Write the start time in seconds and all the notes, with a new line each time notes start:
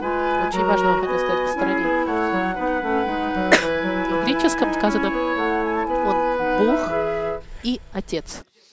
0.00 G#3 F4 B4 G#5
0.51 F#3 F#4 A#4 A#5
1.01 B3 D#5 G#5
1.52 C#4 E4 G#4
1.81 B3
2.05 A3 C#5 F#5
2.31 F#3
2.54 B3 D#4 B4
2.81 A3 C#4
3.04 G#3 D#4
3.35 F#3
3.59 E3 E4 G#5
3.82 F#3
4.08 E3
4.32 E4
4.58 D#4
4.85 C#4 C#5
5.11 B3
5.35 A3 F#5
5.63 G#5
5.74 A5
5.84 B3 B4 G#5
6.37 D#4 F#5
6.65 E5
6.85 E3 G#4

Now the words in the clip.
Очень важно, я хочу сказать по стороне. В греческом сказано, он Бог и Отец.